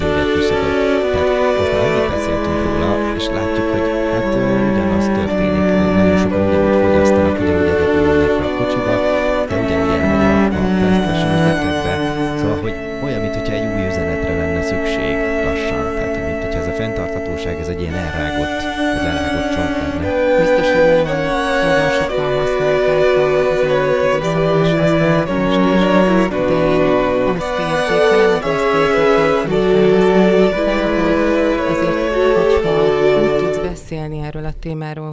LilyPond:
<<
  \new Staff \with { instrumentName = "violin" } { \time 4/4 \tempo 4 = 57 d''2. cis''4~ | cis''4 d''4 b'4 a'4 | d''4 e''4 fis''2 | e''1~ |
e''4 fis''2 g''4 | fis''4 d''4. cis''8 d''4 | cis''4 b'4 fis''4 e''4 | d''2 cis''4 d''4 | }
  \new Staff \with { instrumentName = "violin" } { \time 4/4 a'4 b'2 a'4~ | a'2 g'4 fis'4~ | fis'4 a'2.~ | a'1~ |
a'2. b'4 | cis''4 b'2. | ais'4 fis'4 d''4 cis''8 b'8 | a'4 b'4. a'4. | }
  \new Staff \with { instrumentName = "viola" } { \time 4/4 fis'2 e'2~ | e'4 d'2.~ | d'4 cis'4 d'2 | cis'1~ |
cis'4 d'2. | cis'4 fis'2 g'8 e'8 | cis'8 d'16 e'16 d'4 b'8 a'8 gis'4 | fis'4 e'4. fis'16 g'16 fis'4 | }
  \new Staff \with { instrumentName = "cello" } { \time 4/4 d'8 cis'8 b8 a8 gis4 a4 | g4 fis4 g4 d'4 | b4 a8 g8 fis8 e8 d4 | a1~ |
a4 d'4 cis'4 b4 | ais4 b2 e4 | fis4 b,4 b4 cis'4 | fis4 gis4 a4 d4 | }
>>